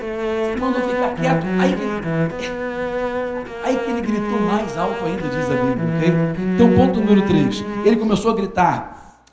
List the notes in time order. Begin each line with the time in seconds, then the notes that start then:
0.00 A3
0.58 B3
1.17 E3
1.43 F#3
1.74 G#3
2.03 E3
2.30 B3
3.46 A#3
4.05 G#3
4.60 A#3
5.21 B3
5.77 E3
6.36 F#3
6.94 G3
7.51 G#3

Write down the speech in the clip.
Você mandou ficar quieto, aí que ele. Aí que ele gritou mais alto ainda, diz a Bíblia, ok? Então, ponto número 3. Ele começou a gritar.